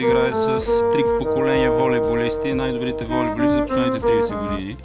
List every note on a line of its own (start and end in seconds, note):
0.00 0.29 A#3
0.29 0.60 A3
0.65 1.22 A#3
1.22 3.06 D#3
3.08 3.36 D#4
3.36 3.67 D4
3.68 3.98 C4
4.01 4.27 A#3
4.27 4.58 G#3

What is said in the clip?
играе с три поколения волейболисти, най-добрите волейболисти за последните 30 години.